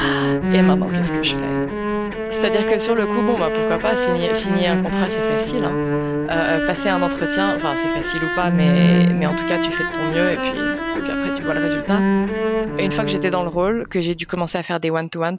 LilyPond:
\new Staff \with { instrumentName = "cello" } { \time 4/4 \tempo 4 = 142 cis4 fis4 f8 dis8 cis4 | gis4 a2 gis4 | a4 b4 a8 g8 fis8 g8 | a4 d2 d'4 |
cis'4 d'4 e'4 f'4 | f2 e'4 f'8 e'8 | d'8 c'8 d'8 e'8 cis'4 d'4 | g4 a4 d2 | }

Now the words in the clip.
Et maintenant, qu'est-ce que je fais? C'est-à-dire que sur le coup, bon, bah pourquoi pas signer, signer un contrat, c'est facile. Hein. Euh, euh, passer un entretien, enfin c'est facile ou pas, mais mais en tout cas, tu fais de ton mieux et puis puis après tu vois le résultat. Une fois que j'étais dans le rôle, que j'ai dû commencer à faire des one-to-one